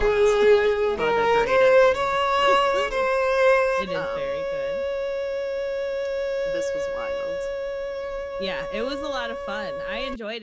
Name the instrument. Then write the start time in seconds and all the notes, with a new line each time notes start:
violin
0.00 G#4
0.98 A#4
1.46 C5
1.94 C#5
2.90 C5
3.86 C#5